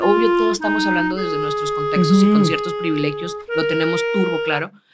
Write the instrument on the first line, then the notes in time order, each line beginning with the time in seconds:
clarinet
0.00 F4
0.58 D#4
1.14 G#4
3.48 A#4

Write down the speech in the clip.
Obvio, todos estamos hablando desde nuestros contextos y con Ujú. ciertos privilegios, lo tenemos turbo claro.